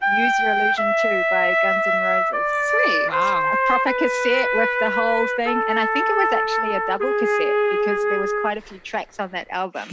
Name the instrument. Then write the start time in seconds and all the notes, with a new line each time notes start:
trumpet
0.00 G5
0.77 E5
2.32 D5
3.11 C5
3.86 B4
5.45 A4
7.00 G#4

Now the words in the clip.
"Use Your Illusion 2" by Guns N' Roses. Sweet, wow! A proper cassette with the whole thing, and I think it was actually a double cassette because there was quite a few tracks on that album.